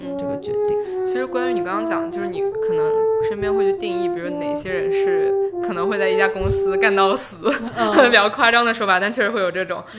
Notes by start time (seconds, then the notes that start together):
0.00 C#4
0.42 G#4
0.84 F#4
1.27 F4
1.68 E4
2.10 F4
2.33 G4
2.51 A4
3.37 G4
3.77 F4
4.22 D4
4.68 G4
5.52 F4
5.73 G4
5.93 A4
6.36 G4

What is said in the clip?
这个决定？其实关于你刚刚讲，就是你可能身边会去定义，比如哪些人是可能会在一家公司干到死，比较夸张的说法，但确实会有这种。